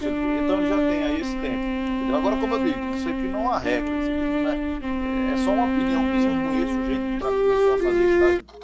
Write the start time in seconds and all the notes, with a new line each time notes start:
0.00 D4
1.19 C4
3.63 D4
4.81 C4
7.20 G4
7.80 F4